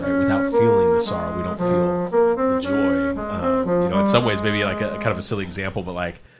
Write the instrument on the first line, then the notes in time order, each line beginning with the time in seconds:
bassoon
0.00 C#4
0.51 A#3
1.05 G#3
1.57 F3
2.11 A#3
2.36 C4
2.62 C#4
3.15 G#3
3.41 C4
3.65 F3
3.91 G3
4.19 G#3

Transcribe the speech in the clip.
right? Without feeling the sorrow, we don't Yeah. feel the joy. Um, you know, in some ways, maybe like a, kind of a silly example, but like